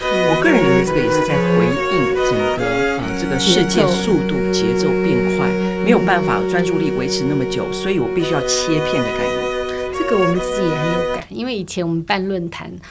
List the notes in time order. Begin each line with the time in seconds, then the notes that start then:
0.00 B3 F#4 B4 D#5
0.42 F#3 A#4 C#5
0.85 D#3 B4
1.29 F3 G#4 C#5
1.71 A#3 F#4 C#5
2.13 B3 B4 D#5
2.38 A#4
2.57 C#4 G#4 F5
3.02 F#3 A#4 F#5
4.32 F#4 C#5
8.18 B3 B4 D#5
9.91 A#3 C#5
10.34 B3 B4 D#5